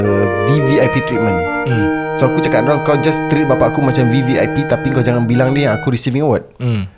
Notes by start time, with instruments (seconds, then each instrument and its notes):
0.00 tuba A#3, saxophone F4, flute A#4, trumpet D5
0.32 tuba G#3
0.56 tuba G3, saxophone D#4, trumpet D#5
0.85 tuba D#3
1.13 tuba A#3, trumpet F5
1.42 saxophone D4
1.69 tuba D#3, saxophone D#4, trumpet G5
5.32 trumpet F#5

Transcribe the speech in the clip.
VVIP treatment Hmm. So aku cakap dengan orang Kau just treat bapak aku macam VVIP Tapi kau jangan bilang dia yang Aku receiving award Hmm.